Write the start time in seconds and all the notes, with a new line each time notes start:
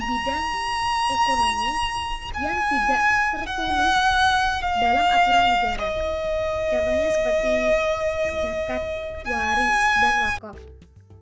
0.00 A#5
2.33 G#5
3.46 F#5
4.62 F5
5.78 D#5
9.24 G#5